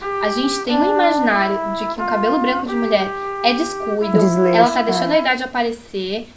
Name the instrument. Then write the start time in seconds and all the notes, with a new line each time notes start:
trombone
0.01 G4
0.68 D4
1.32 E4
1.98 F4
2.67 G4
4.00 E4